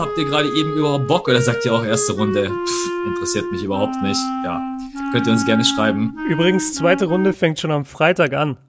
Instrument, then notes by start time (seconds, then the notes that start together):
clarinet
0.01 G#4
1.24 A#4
1.85 G#4
2.15 F#4
2.45 F4
3.68 C4
4.91 C#4
6.13 D#4
6.72 C#4
7.05 D#4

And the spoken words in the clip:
Habt ihr gerade eben überhaupt Bock? Oder sagt ihr auch erste Runde? Pff, interessiert mich überhaupt nicht. Ja, könnt ihr uns gerne schreiben. Übrigens, zweite Runde fängt schon am Freitag an.